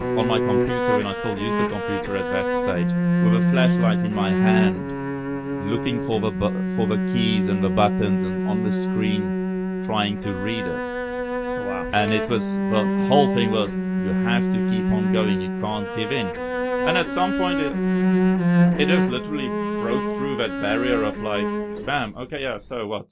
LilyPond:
\new Staff \with { instrumentName = "cello" } { \time 4/4 \tempo 4 = 88 b,4 b8 ais8 gis8 ais8 b4 | f2 fis4 cis4~ | cis4 fis2.~ | fis2. b4~ |
b4. a8 g2 | fis2. ais4 | b4 cis'4 fis4 f8 fis8 | gis2 cis'4 gis4 | }